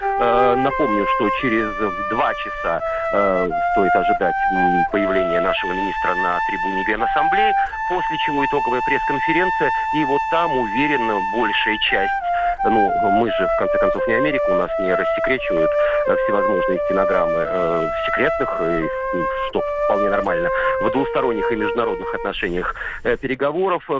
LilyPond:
\new Staff \with { instrumentName = "flute" } { \time 4/4 \tempo 4 = 86 g'4 c''4 d''2 | e''4 f''4 g''4 e''4 | a''2 g''4 a''4~ | a''1~ |
a''4 g''8 f''8 g''8 f''8 e''8 d''8 | c''8 d''8 e''4 d''4 c''4 | d''4 e''2 c''4 | d''4 c''4 ais'2 | }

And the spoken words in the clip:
Э, напомню, что через два часа э, стоит ожидать появления нашего министра на трибуне Генассамблеи, после чего итоговая пресс-конференция, и вот там, уверенно, большая часть, ну, мы же, в конце концов, не Америка, у нас не рассекречивают всевозможные стенограммы секретных, что вполне нормально, в двусторонних и международных отношениях э, переговоров.